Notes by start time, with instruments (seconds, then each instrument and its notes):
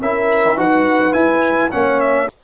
0.00 tuba C#4, trombone E4, horn A#4, trumpet E5
0.56 tuba D#4, trombone F#4, horn B4, trumpet F#5
1.12 trombone E4, tuba E4, trumpet G#5
1.70 tuba A#3, trombone C#4, horn C#5, trumpet F#5
2.00 trumpet E5